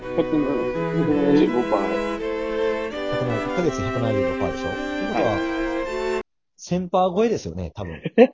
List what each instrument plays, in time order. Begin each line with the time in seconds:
0.00 cello B2, viola D#4, violin F#4 B4
0.73 cello E3, viola E4, violin G#4
1.11 cello F#3, violin A4
1.46 cello G#3, violin B4 E5
2.18 cello A3, violin A4 C5
2.90 cello B3, viola D4, violin G4 D5
3.29 violin E5
3.48 violin F5
3.64 viola C4, cello C4, violin E5
4.03 violin C5
4.39 violin G5
4.75 viola D4
5.12 cello A#3, viola E4, violin C5
5.84 cello A3, viola F#4, violin A5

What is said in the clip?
100 175%。170 1ヶ月175%でしょ？ってことは、1000%超えですよね、多分。